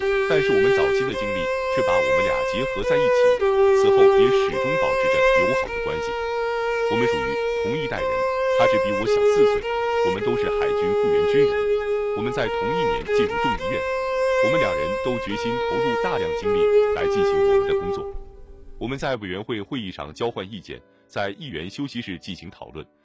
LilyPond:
\new Staff \with { instrumentName = "violin" } { \time 4/4 \tempo 4 = 106 g'2 c''2~ | c''4 b'4 g'2 | c''2 ais'2~ | ais'2 c''2 |
gis'4 ais'4 gis'2~ | gis'2 ais'4 gis'8 ais'8 | c''2. ais'4~ | ais'4 gis'4 g'2 | }